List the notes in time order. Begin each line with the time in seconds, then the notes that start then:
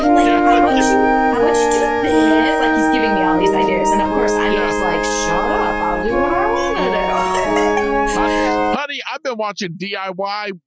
0.00 D4 F4 A#4 F5
0.66 C4 D#4 G5
1.35 A#3 D4 G#5
2.02 D#4 G5
3.38 G3 A#5
4.04 G#3 C5 G#5
6.05 C#4 F4 C#5
6.76 F#3 F#4 A#5
7.43 G#3 D#4 G#5
7.78 C#4
8.11 D#4 C5
8.44 F#5